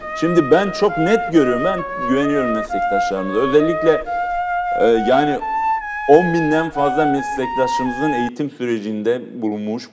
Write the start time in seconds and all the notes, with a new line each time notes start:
0.00 D#5
0.87 F5
1.32 D#5
1.77 C#5
2.22 D#5
2.68 F5
3.14 C#5
3.58 D#5
4.05 F5
4.92 F#5
5.40 A5
5.80 G#5
6.72 F#5
7.16 G#5
7.40 A#5
7.85 G#5